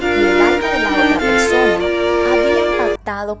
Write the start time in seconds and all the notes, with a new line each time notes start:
0.00 D4 F4 A#4 F5
0.61 D#4 G5
0.89 D4
1.18 C4 F4 A4 F5
1.48 F4 D#5
1.77 A#3 A#4 D5
2.71 G#4